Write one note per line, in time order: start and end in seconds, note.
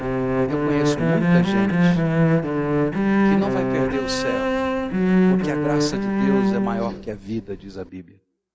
0.00 0.49 C3
0.49 0.98 D3
0.99 1.21 E3
1.21 1.44 F3
1.44 1.69 G3
1.71 1.95 F3
1.95 2.43 E3
2.43 2.92 D3
2.94 3.42 G3
3.42 3.91 C3
3.91 4.89 C4
4.92 5.41 F#3
5.42 5.91 D3
5.91 6.89 G3